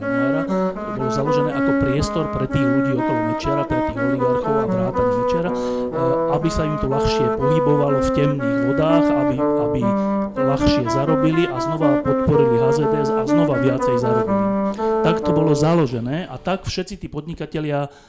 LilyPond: \new Staff \with { instrumentName = "bassoon" } { \time 4/4 \tempo 4 = 122 cis'4 fis8 gis8 a8 b8 cis'4 | gis4 cis'4 dis'4 e'8 dis'8 | cis'8 b8 a8 fis8 b4 b,4 | e4 gis4 a4 b4 |
c'4 cis'4 d'4 d4 | g4 c'8 d'8 e'8 c'8 f'8 e'8 | d'8 c'8 ais4 a4 d'8 cis'8 | b8 a8 g4 a4 d4 | }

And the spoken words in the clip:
januára, bolo založené ako priestor pre tých ľudí okolo Mečiara, pre tých oligarchov a vrátane Mečiara, aby sa im tu ľahšie pohybovalo v temných vodách, aby, aby ľahšie zarobili a znova podporili HZDS a znova viacej zarobili. Tak to bolo založené a tak všetci tí podnikatelia